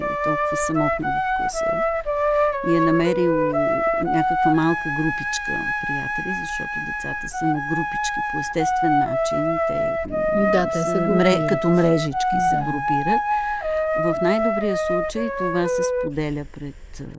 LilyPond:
\new Staff \with { instrumentName = "flute" } { \time 4/4 \tempo 4 = 119 d''4. e''8 fis''4 e''4 | d''4 cis''4 b'4 e''4 | fis''4 gis''2.~ | gis''2~ gis''8 fis''8 gis''4~ |
gis''4 fis''4 e''2 | dis''4 e''2. | fis''4 gis''2 dis''4 | e''4 dis''4 cis''4 b'4 | }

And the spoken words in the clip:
е толкова самотно в класа и е намерило някаква малка групичка приятели, защото децата са на групички по естествен начин, те, да, те се мре, като мрежички да. се групират. В най-добрия случай това се споделя пред